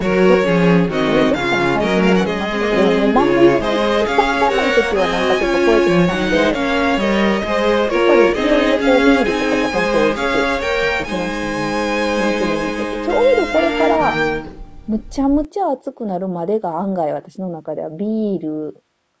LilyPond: <<
  \new Staff \with { instrumentName = "violin" } { \time 4/4 \tempo 4 = 133 cis''2 dis''4 f''4 | dis''8 f''16 fis''16 dis''2 cis''4 | dis''4 f''4 fis''4 gis''4~ | gis''4. fis''4 f''4 dis''8~ |
dis''4. cis''4 dis''4 f''8~ | f''8 gis''2 f''4 g''8~ | g''8 gis''2.~ gis''8~ | gis''4 f''2 g''4 | }
  \new Staff \with { instrumentName = "violin" } { \time 4/4 ais'4 gis'4 fis'4 f'4 | ais'4 gis'2. | c''4 cis''2 dis''4 | cis''2 c''8 cis''4.~ |
cis''8 c''4 ais'4 gis'4.~ | gis'4. c''4 cis''4.~ | cis''8 c''2.~ c''8~ | c''2 ais'2 | }
  \new Staff \with { instrumentName = "viola" } { \time 4/4 fis'4 cis'4 c'4 cis'4~ | cis'4. c'16 ais16 c'4 f'4 | gis'2 ais'4 gis'8 fis'8 | f'4. dis'4 cis'4 ais'8~ |
ais'8 gis'4 f'4 dis'4 cis'8~ | cis'8 dis'4 gis'2 ais'8~ | ais'8 dis'2.~ dis'8~ | dis'2 d'4 ais4 | }
  \new Staff \with { instrumentName = "cello" } { \time 4/4 fis4 f4 dis4 cis4 | fis4 gis2 cis4 | gis4 cis'4 c'8 ais8 c'4 | cis'4 f8 fis8 gis8 ais4 g8~ |
g8 gis4 ais4 c'4 cis'8~ | cis'8 c'4 gis4 cis'4 ais8~ | ais8 gis2.~ gis8~ | gis2 ais4 dis4 | }
>>